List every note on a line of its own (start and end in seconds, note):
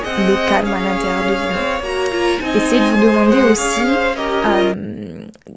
0.00 0.61 C4
0.00 1.76 G#4
0.00 0.62 D#5
0.00 0.62 F#5
0.61 1.49 C#4
0.61 2.41 C#5
0.61 1.82 F5
1.52 1.80 C4
1.80 2.38 A#3
1.80 2.11 F#4
1.80 2.39 A#5
2.11 2.39 F4
2.39 2.98 C4
2.39 2.96 D#4
2.39 2.95 D#5
2.39 3.27 G#5
2.95 3.57 G#3
2.95 4.13 G#4
2.95 3.54 C5
3.29 3.57 F#5
3.56 4.74 C#4
3.56 3.86 C#5
3.56 4.15 F5
3.87 4.16 C5
4.15 4.45 G4
4.15 4.74 A#4
4.15 4.74 D#5
4.45 4.74 F4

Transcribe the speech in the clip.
le calme à l'intérieur de vous-même. Essayez de vous demander aussi, euh,